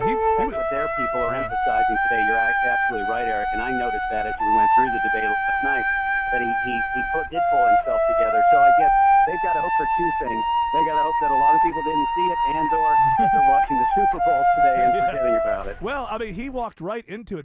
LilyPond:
\new Staff \with { instrumentName = "flute" } { \time 4/4 \tempo 4 = 123 a'4 e''2 fis''4 | g''2 fis''2~ | fis''4 a''4 g''2~ | g''2. f''4 |
e''4 f''4 g''4 a''4~ | a''4 ais''2 a''4 | ais''2 a''4 g''4 | a''8 g''8 f''2 e''4 | }